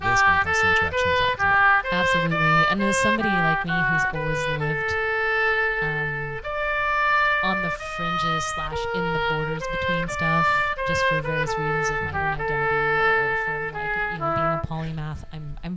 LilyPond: \new Staff \with { instrumentName = "oboe" } { \time 4/4 \tempo 4 = 131 g'4 a'4 b'4 g'4 | c''4 d''4 c''4 g'4 | fis'4 b'4 a'2~ | a'2 d''2~ |
d''4 dis''2 ais'4~ | ais'4 c''4 d''4. c''8~ | c''8 b'8 a'4. g'8 a'4~ | a'2 gis'4 e'4 | }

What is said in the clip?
this when it comes to interaction design as well. Absolutely. And as somebody like me who's always lived um, on the fringes slash in the borders between stuff, just for various reasons of my own identity or from like you know being a polymath, I'm I'm